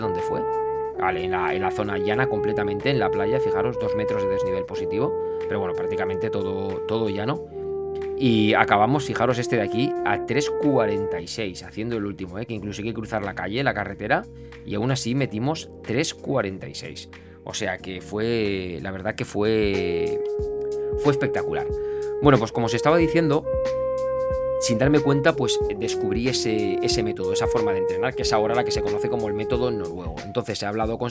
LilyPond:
\new Staff \with { instrumentName = "horn" } { \time 4/4 \tempo 4 = 64 a'4 fis'4 gis'4 a'4 | b'4 a'2. | g'2 f'4 a'4 | ais'1~ |
ais'1~ | ais'4 gis'2. | ais'4 c''4. ais'8 gis'8 fis'8 | f'4 ais'4 gis'2 | }